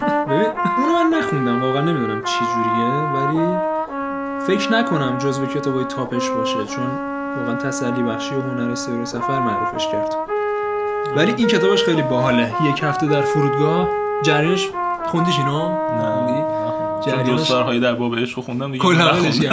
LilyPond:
\new Staff \with { instrumentName = "trombone" } { \time 4/4 \tempo 4 = 108 d'8 dis'8 f'4 g'2 | f'2 dis'4 cis'4~ | cis'2. c'4 | cis'1~ |
cis'8 f'4 dis'4 gis'4.~ | gis'8 ais'4 dis'4 f'8 fis'8 gis'8~ | gis'2 g'8 f'8 e'16 f'8. | dis'1 | }